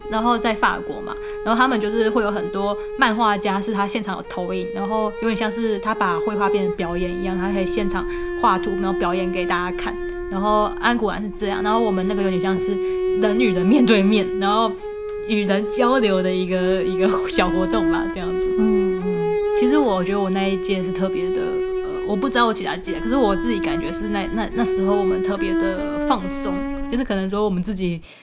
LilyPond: \new Staff \with { instrumentName = "viola" } { \time 4/4 \tempo 4 = 71 gis'1~ | gis'4 ais'2 gis'4 | f'1~ | f'4. fis'2~ fis'8~ |
fis'4. gis'2 fis'8~ | fis'8 e'4 fis'4 gis'4 fis'8~ | fis'2. e'4~ | e'4 fis'4 e'8 d'8 cis'4 | }